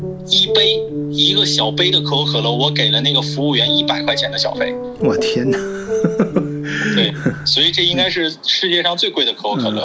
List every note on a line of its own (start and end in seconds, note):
0.00 0.44 F#3
0.46 0.88 A3
0.88 3.64 D3
3.65 4.09 D4
4.09 4.53 C#4
4.54 4.98 B3
4.98 5.42 A3
5.43 5.86 G3
5.86 6.29 A3
6.29 7.18 D3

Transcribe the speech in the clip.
一杯一个小杯的可口可乐，我给了那个服务员一百块钱的小费。我天哪！对，所以这应该是世界上最贵的可口可乐。